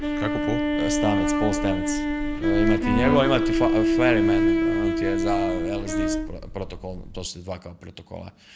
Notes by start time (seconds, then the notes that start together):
0.00 D4
2.42 E4
2.81 B3
3.23 E4
5.86 D#4